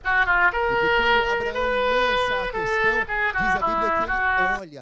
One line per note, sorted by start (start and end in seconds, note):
0.04 0.26 F#4
0.26 0.51 F4
0.52 1.54 A#4
1.54 2.53 B4
2.53 3.04 A4
3.08 3.33 G#4
3.33 3.59 F#4
3.60 4.07 E4
4.07 4.58 F#4